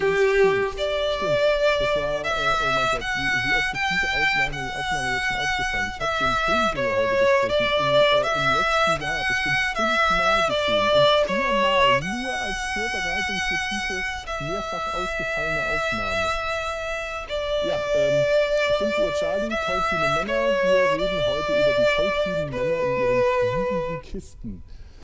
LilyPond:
\new Staff \with { instrumentName = "violin" } { \time 4/4 \tempo 4 = 80 g'4 d''2 e''4 | fis''4 g''4 fis''2 | e''4 cis''4 d''4 e''4 | fis''4 e''4 d''4 cis''4 |
fis''2. e''4~ | e''2. d''4~ | d''2 e''4 cis''4 | d''2 b'2 | }